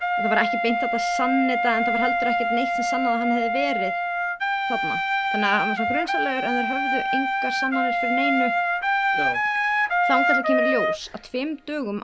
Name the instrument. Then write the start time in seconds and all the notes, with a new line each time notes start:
trumpet
0.00 F5
4.40 G5
5.77 F5
6.07 G5
7.71 F5
8.82 G5
9.34 G#5
9.89 F5
10.43 D#5